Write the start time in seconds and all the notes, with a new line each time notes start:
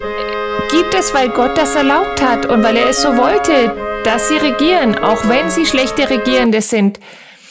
0.00 G#3 G#4 C5 D#5
1.23 C#3 C#5 F5
2.09 C#4
2.48 C4 D#5
2.92 C#4 F5
3.11 C#5
3.21 C5
3.31 C#3 C#5
3.74 G#3 C5 D#5
4.77 C#3 C#5 E5
4.99 D#3
5.21 E3
5.41 F#3
5.61 G#3 D#5
5.82 A4
6.05 G#4 C5
6.26 F#4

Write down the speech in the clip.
gibt es, weil Gott das erlaubt hat und weil er es so wollte, dass sie regieren, auch wenn sie schlechte Regierende sind,